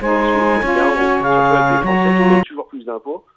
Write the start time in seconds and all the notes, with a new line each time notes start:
0.00 G#3 D#4 C5 G#5
0.59 C#4 F4 C#5
0.93 F#4
1.20 C#3 G#4 F5
1.83 F#3 F#4 A#5
2.14 F4